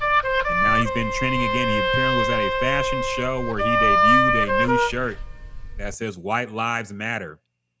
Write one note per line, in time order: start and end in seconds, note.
0.00 0.22 D5
0.23 0.43 C5
0.43 0.84 D5
0.84 3.53 C5
3.58 4.47 D5
4.47 4.67 C5
4.67 4.89 A#4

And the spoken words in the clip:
And now he's been trending again. He apparently was at a fashion show where he debuted a new shirt that says White Lives Matter.